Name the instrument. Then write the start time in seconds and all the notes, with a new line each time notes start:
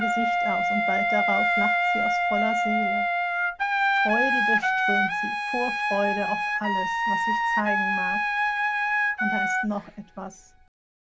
trumpet
0.00 F5
3.58 G5
4.09 G#5
4.62 F#5
5.08 G#5
6.62 A#5
7.65 G#5
9.17 F#5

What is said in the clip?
Gesicht aus und bald darauf lacht sie aus voller Seele. Freude durchströmt sie, Vorfreude auf alles, was sich zeigen mag. Und da ist noch etwas,